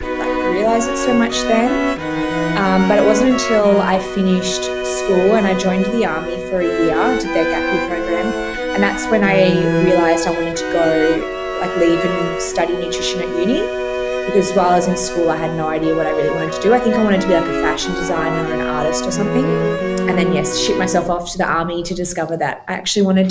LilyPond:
<<
  \new Staff \with { instrumentName = "violin" } { \time 4/4 \tempo 4 = 91 b'4 cis''4 dis''8 e''8 fis''4~ | fis''4 e''8 dis''2~ dis''8~ | dis''2 e''8 fis''8 g''4 | fis''2 gis''2 |
fis''4 e''2 dis''4~ | dis''1 | cis''4 dis''4 e''4 fis''8 e''8 | dis''4 cis''2 b'4 | }
  \new Staff \with { instrumentName = "violin" } { \time 4/4 fis'2. b'4 | ais'8 b'8 cis''8 ais'8 b'2~ | b'2 a'4 b'8 c''8~ | c''4 b'2.~ |
b'4 cis''2 b'4~ | b'1 | cis''4. b'8 ais'8 gis'8 fis'4~ | fis'4 gis'4 fis'2 | }
  \new Staff \with { instrumentName = "viola" } { \time 4/4 dis'4 cis'4 b8 cis'8 dis'4 | cis'4 fis'2.~ | fis'2 e'2~ | e'4 dis'4 e'2 |
fis'1~ | fis'1~ | fis'2 e'4 cis'4 | b4. ais16 gis16 ais4 dis'4 | }
  \new Staff \with { instrumentName = "cello" } { \time 4/4 b4 ais4 b4 dis8 e8 | fis8 gis8 ais8 fis8 b2~ | b2 c'4 b4 | a4 b4 e4 e'4 |
dis'4 ais2 b4~ | b1 | ais4 b4 cis'4 ais4 | b4 e4 fis4 b,4 | }
>>